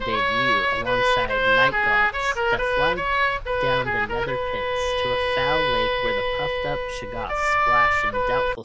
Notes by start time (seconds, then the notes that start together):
0.00 C#5
0.85 B4
1.29 C5
1.71 G#4
2.12 C#5
2.35 A#4
2.58 B4
2.96 C#5
3.45 B4
3.85 G#4
4.09 A#4
4.26 B4
7.29 D5
8.13 B4